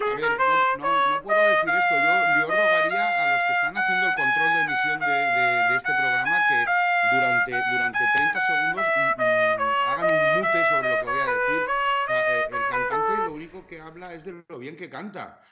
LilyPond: \new Staff \with { instrumentName = "trumpet" } { \time 4/4 \tempo 4 = 144 gis'8 ais'8 c''4 cis''4 dis''4 | f''2 dis''4 f''4~ | f''4 fis''4 gis''4~ gis''16 fis''8. | f''2 fis''4 gis''4 |
f''2 fis''4 gis''4 | fis''4 e''4 dis''4 cis''4 | dis''4 e''4 dis''8 cis''8 b'4 | cis''4 dis''4 cis''8 b'8 a'4 | }